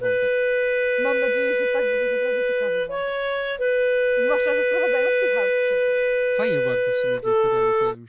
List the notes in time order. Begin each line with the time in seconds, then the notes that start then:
0.00 B4
2.88 C#5
3.58 B4
7.22 A4